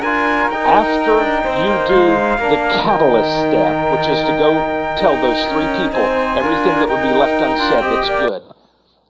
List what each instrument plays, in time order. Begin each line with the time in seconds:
0.00 cello D4, trombone F4, flute A#4, trumpet G#5
0.47 cello D#4, trumpet G5
0.53 trombone D#4
1.18 cello D4
1.44 cello C4, flute C5
1.67 cello A#3
1.88 cello G#3, trumpet F5
2.37 cello A#3, trombone D4, flute A#4
2.84 cello D#3, trombone D#4, trumpet G5
4.99 cello D#4
5.47 cello C#4
5.92 cello C4, flute C5, trumpet G#5
6.40 cello D4, trombone F4, flute A#4
6.87 trombone D#4, cello D#4, trumpet G5
7.58 cello D4, trombone F4
7.78 cello C4, trombone G4, flute D#5
8.05 cello A#3, flute D5